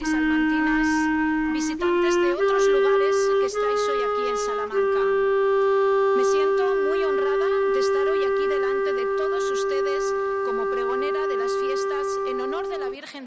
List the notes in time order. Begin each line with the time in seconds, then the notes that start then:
0.01 D#4
1.79 F4
2.36 G4
3.51 G#4
4.72 G4